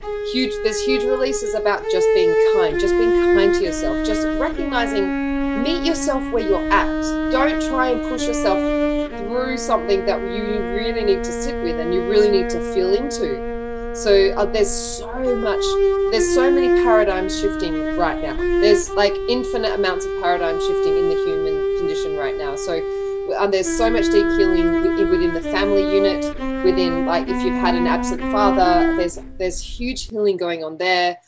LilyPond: \new Staff \with { instrumentName = "viola" } { \time 4/4 \tempo 4 = 66 gis'2 a'4 f'4 | dis'4 cis'2 dis'4~ | dis'4 d'4 ais2~ | ais1~ |
ais8. g'4 f'4 dis'4~ dis'16~ | dis'16 f'8 g'2.~ g'16~ | g'2 e'2 | d'4 c'4 b4 c'8 e'8 | }